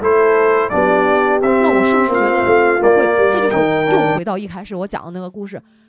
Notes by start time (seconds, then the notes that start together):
0.00 A3 E4 A4 C5
0.69 B3 D4 G4 D5
1.42 C4 E5
2.08 A#3 F4 F5
2.45 A3
2.79 A#3 D5
3.17 G3 A#4
3.50 D#3 D#4 G5
3.85 D4